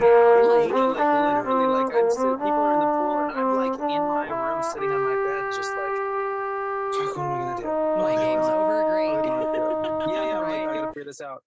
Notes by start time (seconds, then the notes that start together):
0.00 A#3
0.71 C4
0.97 D4
1.44 C4
1.91 A#3
2.15 C4
2.38 D4
3.33 C4
3.79 D4
4.29 E4
4.77 G4
7.15 F4
7.62 D#4